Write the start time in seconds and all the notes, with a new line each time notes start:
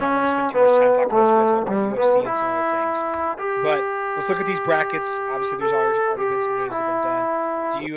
0.00 C#4
0.53 B3
1.11 A3
1.67 G3
1.95 B3
2.25 E4
3.38 G4
5.60 A4
6.16 G4
6.70 E4